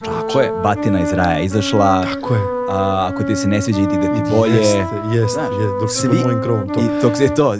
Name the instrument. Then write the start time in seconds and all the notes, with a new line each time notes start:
bassoon
0.01 A3
0.73 D4
1.49 C#4
2.21 B3
2.96 C#4
3.70 D4
4.42 E4
5.20 B3
5.94 C4
6.66 D4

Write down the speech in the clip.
čoveče. Tako je, batina iz raja izašla. Tako je. A, ako ti se ne sviđa, idi da ti bolje. jeste, jeste, jeste, dok si pod mojim krovom, to. I, dok je to.